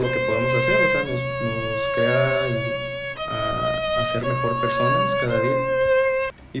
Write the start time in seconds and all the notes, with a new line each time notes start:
0.02 C5
1.05 C#5
3.16 D#5
4.22 C#5
5.29 C5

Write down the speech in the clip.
lo que podamos hacer, o sea, nos, nos crea a, a ser mejor personas cada día. Y